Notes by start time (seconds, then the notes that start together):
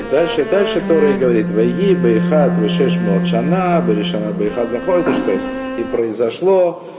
0.00 A#3
0.40 A3
0.81 G3
1.19 F3
4.48 C4